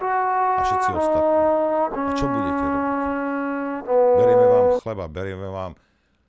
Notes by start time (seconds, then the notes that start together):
0.00 F#4
0.94 D#4
1.94 C#4
3.84 B3